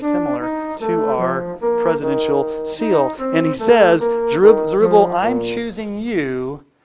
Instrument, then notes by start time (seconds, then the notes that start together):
bassoon
0.00 D4
0.40 D#4
0.79 A3
1.17 F3
1.61 A#3
1.99 D#3
2.77 D#4
3.17 C4
3.58 A3
3.98 A#3
4.41 D#3
4.79 F3
5.21 A#2